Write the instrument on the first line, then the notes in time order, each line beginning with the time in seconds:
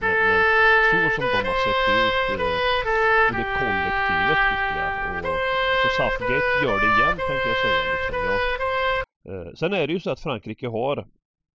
oboe
0.01 A4
1.19 B4
1.43 C5
2.37 B4
2.84 A4
3.32 G4
5.23 C5
6.20 B4
6.66 D5
7.18 C5
8.11 B4
8.58 C5